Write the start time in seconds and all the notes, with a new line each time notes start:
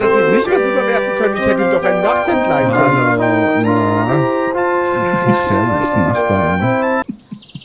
0.00 A3 C4 G4 C5
0.20 F#4
0.45 G3 G4 B4 D5
1.33 C4 C5 D#5
1.57 F5
1.80 B3 D5 G5
2.03 F4
2.27 C4 D#4 C5
2.71 D4 F4 F5
2.96 A#4
3.16 D#4 G5
3.62 D4 F4 A#5
4.07 E4 G4 C5
4.54 F4 A5
4.99 F3
5.25 F4
5.47 E4
5.66 D4 D5
5.91 C4
6.14 A#3 G5
6.59 C4 E4 C5
6.82 A5